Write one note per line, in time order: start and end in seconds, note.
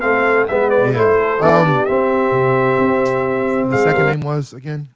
0.00 0.48 A3
0.00 0.47 C4
0.00 0.49 A4
0.00 0.46 F5
0.47 0.95 G#3
0.47 0.92 B3
0.47 0.95 B4
0.47 0.69 E5
0.69 0.92 D5
0.92 1.41 A3
0.92 1.38 E4
0.92 1.64 A4
0.92 1.42 C5
1.41 1.87 B3
1.41 1.87 D4
1.41 1.85 D5
1.64 3.68 G4
1.85 4.14 C4
1.85 2.31 C4
1.85 3.68 E5
2.31 2.77 C3
2.78 3.70 C4
3.68 3.93 G#3
3.68 3.91 G#4
3.68 4.14 F5
3.93 4.14 G3
3.93 4.14 A#4